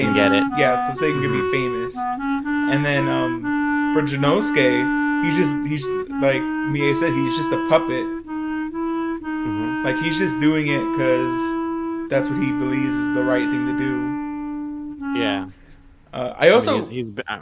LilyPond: \new Staff \with { instrumentName = "clarinet" } { \time 4/4 \tempo 4 = 124 cis'4 b4 fis'2 | b8 cis'8 d'4 e'4 d'4~ | d'8 cis'8 d'2. | fis'8 cis'8 dis'4 e'2~ |
e'4 dis'4 e'4 dis'4~ | dis'2 e'2~ | e'4 d'2.~ | d'2. cis'4 | }